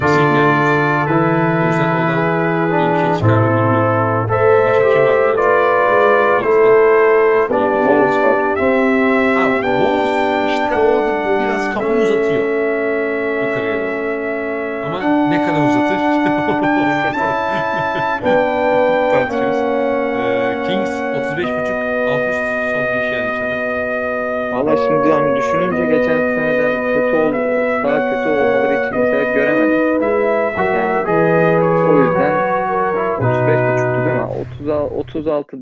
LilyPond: <<
  \new Staff \with { instrumentName = "trumpet" } { \time 4/4 \tempo 4 = 56 d''4 b'2 a'4 | e''4 d''4 c''4 d''4 | e''4 g''4 fis''4 e''4~ | e''2 fis''4. g''8 |
a''4 g''4 fis''2 | dis''2. cis''4 | dis''4. e''8 fis''4 dis''4 | e''4 dis''8 cis''4. b'4 | }
  \new Staff \with { instrumentName = "horn" } { \time 4/4 a'2 gis'4 e'4 | c''4 b'4 a'4 g'4~ | g'2 a'2~ | a'1~ |
a'4 b'4 cis''2 | b'2. cis''4 | b'2 cis''4 b'4~ | b'8 ais'8 b'4. ais'8 fis'4 | }
  \new Staff \with { instrumentName = "trombone" } { \time 4/4 f'4 e'4. d'8 c'4 | a'8 g'8 f'4 e'4 d'4 | c'4 d'2 cis'4~ | cis'2 d'2 |
e'4 d'4 cis'2 | fis'1~ | fis'1 | e'8 fis'8 gis'4 fis'8. e'16 dis'4 | }
  \new Staff \with { instrumentName = "tuba" } { \time 4/4 d4 e2 a,4 | a4. gis8 a4 b4 | c'4 b4 a8 g8 a4~ | a2 d'2 |
cis'4 b4 ais2 | b2. ais4 | b2~ b8 ais8 b8 dis'8 | gis8 fis8 e4 fis4 b,4 | }
>>